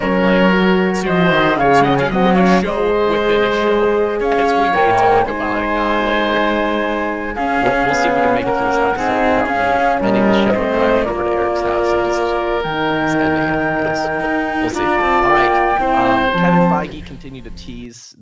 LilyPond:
<<
  \new Staff \with { instrumentName = "flute" } { \time 4/4 \tempo 4 = 114 cis''2 dis''4 f''8 fis''16 gis''16 | fis''8 f''8 dis''2. | f''4 g''4 gis''2~ | gis''2 f''2 |
fis''2 f''4 dis''4~ | dis''4 d''2. | g''1 | ais''8 a''8 g''2 a''4 | }
  \new Staff \with { instrumentName = "oboe" } { \time 4/4 ais'2 c''4 cis''8 dis''16 f''16 | dis''8 cis''8 c''2. | cis''2 c''2~ | c''2 gis'2 |
ais'4 gis'2 ais'4 | c''4 ais'2.~ | ais'1 | d''2 c''2 | }
  \new Staff \with { instrumentName = "horn" } { \time 4/4 cis'4 fis'2 gis'8 cis'8 | c'8 cis'8 gis'2.~ | gis'4 ais'4 dis'2~ | dis'2 cis'2~ |
cis'4 dis'4 cis'2 | c'4 f'2. | dis'1 | f'2 e'4 c'4 | }
  \new Staff \with { instrumentName = "cello" } { \time 4/4 fis2 f8 dis8 cis4 | fis4 gis2. | cis'4 ais4 gis2~ | gis2 cis'4 b4 |
ais4 c'4 cis'4 g4 | a4 ais2. | dis2. dis'4 | d'8 c'8 ais4 c'4 f4 | }
>>